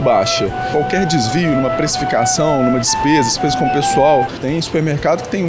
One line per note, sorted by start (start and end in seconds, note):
0.00 0.48 E5
0.48 1.42 F#5
1.42 1.89 E5
1.90 2.36 F#5
2.36 2.83 E5
2.86 3.33 A5
3.36 3.80 F#5
3.80 4.28 G5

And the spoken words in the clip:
baixa. Qualquer desvio numa precificação, numa despesa, despesa com o pessoal, tem supermercado que tem o